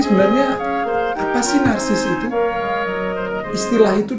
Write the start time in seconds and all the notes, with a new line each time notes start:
0.00 C4 G#4 D#5 G#5
0.57 C#4 C#5 F5
0.84 A#3 C5
1.14 D#4 G4 A#4 G5
1.43 C#4 F4
1.72 C4 D#4 C5 G#5
2.29 A#3 A#4 C#5 F5
2.59 G#3
2.84 F#3 D#5
3.15 C5
3.28 A#4
3.42 G#3 G#4 C5
3.73 F#4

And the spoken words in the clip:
sebenarnya apa sih narsis itu? Istilah itu